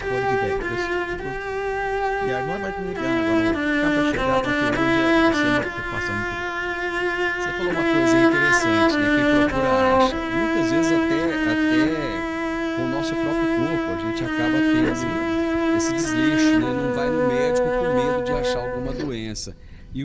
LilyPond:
\new Staff \with { instrumentName = "cello" } { \time 4/4 \tempo 4 = 101 g'4 f'4 g'2~ | g'4 e'4 d'4 c'8 d'8 | e'4 d'8 f'2~ f'8~ | f'4 e'4 f'8 e'8 d'4 |
c'4 e'2 dis'4 | e'1 | dis'4 e'2 dis'4 | b1 | }